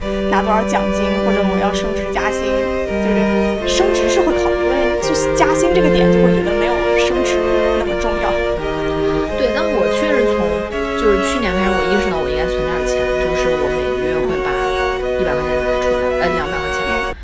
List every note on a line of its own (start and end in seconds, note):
0.01 2.15 G3
0.01 3.60 G4
0.01 2.14 B4
0.01 2.15 D5
2.14 2.86 C4
2.14 2.86 C5
2.14 4.31 D#5
2.86 3.56 G3
2.86 3.58 A#4
3.56 4.27 A3
3.56 5.00 F4
3.56 4.28 C5
4.28 5.02 A#3
4.28 5.71 A#4
4.28 5.01 D5
5.00 5.71 D#3
5.00 5.71 G4
5.00 6.44 C5
5.71 6.42 F3
5.71 8.57 F4
5.71 6.43 A4
6.43 7.15 A#3
6.43 7.11 A#4
6.43 7.13 D5
7.11 7.83 C5
7.11 7.85 D#5
7.18 7.86 A3
7.86 8.56 A#3
7.86 9.28 A#4
7.86 8.57 D5
8.56 9.28 D#3
8.56 9.27 G4
8.56 10.71 D#5
9.27 10.72 G#3
9.27 11.42 G#4
9.27 10.70 C5
10.70 11.43 C#4
10.70 12.13 C#5
10.70 11.42 E5
11.42 12.14 A#3
11.42 17.13 F#4
11.42 12.13 F#5
12.13 14.28 B3
12.13 14.27 B4
12.13 14.27 D#5
14.29 15.00 A#3
14.29 14.99 C#5
14.29 15.02 F#5
14.99 16.42 B3
14.99 16.41 B4
14.99 16.09 D#5
16.09 16.43 E5
16.42 17.13 A#3
16.42 17.13 C#5
16.42 17.13 F#5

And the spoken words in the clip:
拿多少奖金，或者我要升职加薪，就是升职是会考虑，但是就加薪这个点就会觉得没有升职那么重要。对，但我确实从就是去年开始，我意识到我应该存点钱，就是我每个月会把一百块钱拿出来，呃，两百块钱，